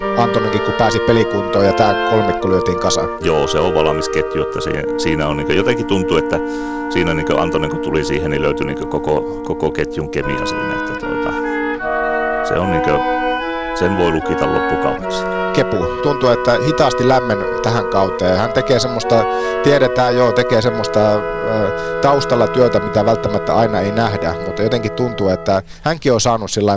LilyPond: <<
  \new Staff \with { instrumentName = "flute" } { \time 4/4 \tempo 4 = 75 d''4. dis''8 f''4 d''4 | dis''2 f''2~ | f''1~ | f''2~ f''8. dis''4 fis''16~ |
fis''8. gis''4 fis''4 e''4 dis''16~ | dis''2~ dis''8. e''4 fis''16~ | fis''16 e''8 dis''4 e''2~ e''16~ | e''1 | }
  \new Staff \with { instrumentName = "oboe" } { \time 4/4 ais'2 c''4 ais'4~ | ais'1~ | ais'1~ | ais'8. b'4 ais'8 gis'8 fis'4 b'16~ |
b'4.~ b'16 cis''4 ais'4 b'16~ | b'2.~ b'8. cis''16~ | cis''8. b'2.~ b'16~ | b'1 | }
  \new Staff \with { instrumentName = "clarinet" } { \time 4/4 g'4 f'2. | g'2 d'2~ | d'1~ | d'8. dis'4 d'4 ais4 dis'16~ |
dis'8. e'8 dis'8 cis'4 fis'4~ fis'16~ | fis'2~ fis'8. gis'4 fis'16~ | fis'4.~ fis'16 gis'2~ gis'16~ | gis'1 | }
  \new Staff \with { instrumentName = "bassoon" } { \time 4/4 g8 a8 ais4 a4 ais4 | dis2 ais2~ | ais1~ | ais8. gis4 ais4 dis4 b16~ |
b8. e'4 ais4 fis4 b16~ | b4.~ b16 ais4 gis4 ais16~ | ais8. b4 e2~ e16~ | e1 | }
>>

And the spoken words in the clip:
Antonenkin, kun pääsi pelikuntoon ja tämä kolmikko lyötiin kasaan. Joo, se on valmis ketju, että siinä on niin jotenkin tuntuu, että siinä niin Antonen kun tuli siihen, niin löytyi niin koko, koko ketjun kemia siinä, että tuota, se on niin kuin, sen voi lukita loppukaueksi. Kepu. Tuntuu, että hitaasti lämmen tähän kauteen. Hän tekee semmoista, tiedetään joo, tekee semmoista äh, taustalla työtä, mitä välttämättä aina ei nähdä, mutta jotenkin tuntuu, että hänkin on saanut sillä